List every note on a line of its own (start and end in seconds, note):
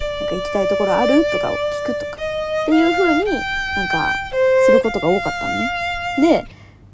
0.00 2.16 D5
2.17 2.71 D#5
2.71 3.25 F5
3.25 4.32 G5
4.32 4.83 C5
4.83 6.45 F5